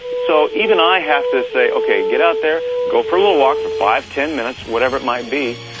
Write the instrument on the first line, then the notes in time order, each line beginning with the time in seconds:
horn
0.00 B4
0.49 A4
0.99 B4
1.49 A4
2.52 B4
3.00 A4